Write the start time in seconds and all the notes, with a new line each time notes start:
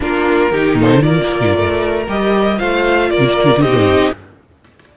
0.00 A#3 D4 F4 A#4
0.51 D#3 D#4 G4
0.78 A4 C5
1.01 A#3 F4 A#4 D5
1.55 A3
2.08 G3 G4 D#5
2.57 A3 F4 C5 F5
3.10 A#3 A#4 D5
3.59 C4 D#4 G4 D#5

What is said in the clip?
Meinen Frieden, nicht wie die Welt.